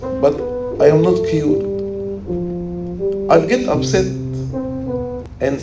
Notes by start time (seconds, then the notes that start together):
0.02 C4
0.38 B3
0.78 A3
1.46 G3
2.27 F3
2.98 G3
3.73 C3
4.52 C4
4.86 B3